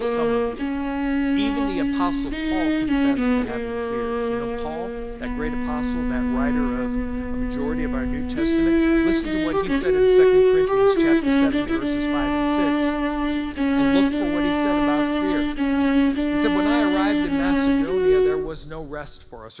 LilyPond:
\new Staff \with { instrumentName = "viola" } { \time 4/4 \tempo 4 = 104 ais4 cis'2. | dis'4 cis'8 b8 ais2~ | ais4 b2.~ | b2~ b8 e'4. |
dis'8 g'16 cis'16 fis'4. g'8 e'8 cis'8 | d'16 e'16 d'2. cis'8~ | cis'8 d'2~ d'8 cis'4 | d'2 cis'4 fis'4 | }